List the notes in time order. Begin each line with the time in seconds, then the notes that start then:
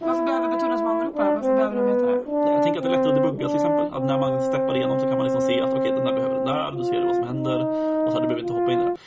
0.01 E4
1.13 D4
1.40 C4
1.68 B3
2.26 D4
2.78 C4
3.37 D4
3.91 C4
6.72 F4
7.29 D#4
8.41 F4